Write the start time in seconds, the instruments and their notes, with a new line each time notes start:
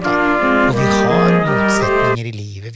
0.00 cello A#3, viola D4, trumpet F4, flute D5
0.39 cello G#3, viola C4
0.71 cello G3, viola A#3, trumpet G4, flute D#5
1.09 cello F3, trumpet G#4
1.45 cello G3, viola G4, trumpet A#4
1.82 cello A3, trumpet C5